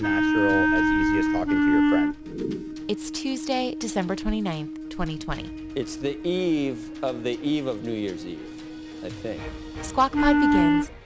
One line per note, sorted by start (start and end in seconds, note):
0.00 1.44 D#4
1.44 2.12 D4
2.12 10.07 D#4
10.12 10.85 D4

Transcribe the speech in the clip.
natural, as easy as talking to your friend. It's Tuesday, December 29th, 2020. It's the eve of the eve of New Year's Eve, I think. Squawk Pod begins